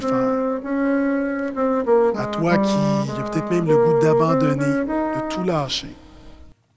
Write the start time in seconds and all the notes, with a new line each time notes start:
0.00 C4
0.63 C#4
1.54 C4
1.85 A#3
2.13 G#3
2.49 G3
3.06 G#3
3.66 A#3
4.26 C4
4.56 C#4
4.86 D#4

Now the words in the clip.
faire. À toi qui a peut-être même le goût d'abandonner, de tout lâcher.